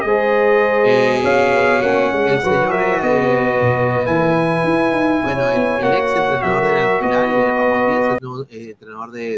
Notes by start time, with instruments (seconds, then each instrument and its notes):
0.00 tuba G#3, horn C5, trumpet D#5
0.06 trombone G#4
1.22 tuba C#4, horn C#5, trumpet F5
1.51 tuba B3
1.81 tuba A#3, trombone C#4, trumpet F#5
2.12 tuba G#3
2.42 tuba F#3, trombone F#4, horn B4
2.70 horn A#4, trumpet E5
3.01 tuba B3, horn B4, trumpet D#5
3.60 tuba B2
4.04 tuba E3, trombone E4, trumpet G#5
4.63 tuba E4
4.91 tuba D#4
5.24 tuba C#4, horn C#5
5.54 tuba B3
5.81 tuba A#3, trombone F#4, trumpet F#5
6.42 tuba F#3, horn A#4, trumpet E5
7.01 tuba B3, horn B4, trumpet D#5